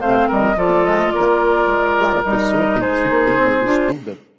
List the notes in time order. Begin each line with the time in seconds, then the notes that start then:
0.00 A3 C4 C5 F5
0.27 G3 A#4 D#5
0.55 F3 F4 A4 D5
0.84 D#5
1.10 A#3 A#4 D5
1.66 G#3
2.25 G3 D#4 D#5
2.80 G#3 G#4 C5
3.09 A#3
3.36 C4
3.64 D4 F4